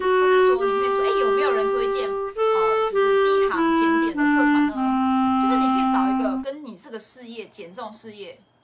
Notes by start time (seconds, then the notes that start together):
0.00 F#4
0.57 G4
2.35 A4
2.92 G4
3.53 E4
4.13 D4
4.72 C4